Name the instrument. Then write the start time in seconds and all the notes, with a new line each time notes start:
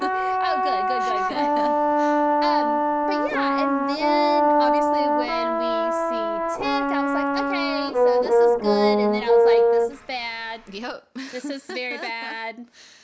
trombone
0.00 F#4
1.33 D4
3.33 C#4
3.99 D4
5.27 E4
6.62 C#4
7.92 B3
8.26 A#3
8.59 G#3
9.24 A#3